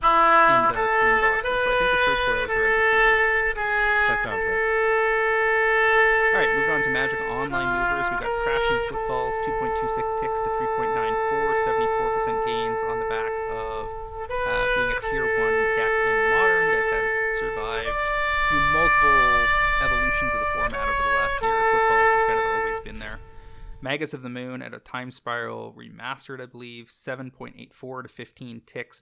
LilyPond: \new Staff \with { instrumentName = "oboe" } { \time 4/4 \tempo 4 = 84 e'4 a'4 b'4. a'8~ | a'4 gis'4 a'2~ | a'2~ a'8 f'4 ais'8~ | ais'8 a'2.~ a'8~ |
a'1 | b'4 a'2.~ | a'4 d''2.~ | d''4 cis''4 a'2 | }